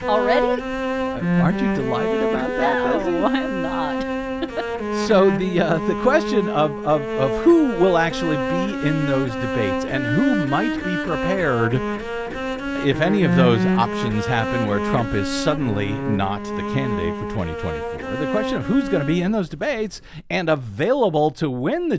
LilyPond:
\new Staff \with { instrumentName = "cello" } { \time 4/4 \tempo 4 = 100 b4 c'4 f8 g8 a4 | b4 c'2~ c'8 ais8 | gis8 g8 gis2~ gis8 a8~ | a8 ais4 c'4 cis'4 c'8~ |
c'8 d'4 dis'8 d'8 c'8 ais8 gis8 | ais8 c'8 cis'8 dis8 f8 fis8 gis8 ais8 | c'8 gis8 cis'4 cis4 gis4~ | gis4 ais4 c'4 cis'4 | }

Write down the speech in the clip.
Already? Uh, aren't you delighted about that, no, Desi? I am not. So the uh, the question of, of of who will actually be in those debates and who might be prepared if any of those options happen where Trump is suddenly not the candidate for 2024, the question of who's going to be in those debates and available to win the